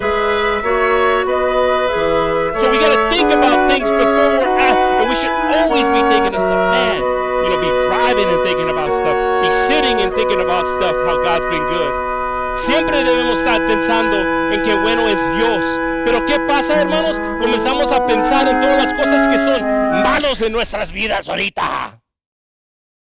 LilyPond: <<
  \new Staff \with { instrumentName = "flute" } { \time 4/4 \tempo 4 = 95 e''2 dis''4 e''4~ | e''4 fis''4 e''4 fis''4 | gis''4 fis''4 e''4 dis''4~ | dis''2 fis''2 |
dis''1 | gis''1~ | gis''1 | fis''2 e''4 dis''4 | }
  \new Staff \with { instrumentName = "oboe" } { \time 4/4 b'4 cis''4 b'2 | cis''4 b'4 cis''4 b'4~ | b'4 cis''4 ais'4 b'4~ | b'2 cis''2 |
b'1~ | b'1~ | b'1~ | b'8. a'16 gis'2~ gis'8 fis'8 | }
  \new Staff \with { instrumentName = "clarinet" } { \time 4/4 gis'4 fis'2 gis'4 | a'4 gis'8 fis'8 gis'4 fis'4 | e'8 dis'8 cis'4 fis'2~ | fis'1~ |
fis'1 | e'1~ | e'1~ | e'8 dis'4. cis'4 c'4 | }
  \new Staff \with { instrumentName = "bassoon" } { \time 4/4 gis4 ais4 b4 e4 | a4 d'4 cis'4 dis'4 | e'4 ais4 fis4 b4~ | b2 ais2 |
b1 | e1~ | e2~ e8 fis8 gis8 a8 | b4 c'4 cis'4 gis4 | }
>>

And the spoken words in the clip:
So we got to think about things before we're at, and we should always be thinking of stuff. Man, you know, be driving and thinking about stuff, be sitting and thinking about stuff, how God's been good. Siempre debemos estar pensando en qué bueno es Dios. Pero ¿qué pasa, hermanos? Comenzamos a pensar en todas las cosas que son malos en nuestras vidas ahorita.